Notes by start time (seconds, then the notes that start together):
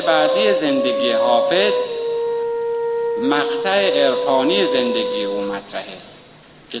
0.00 C5
0.62 C#5
1.56 B4
1.86 A#4
3.76 B4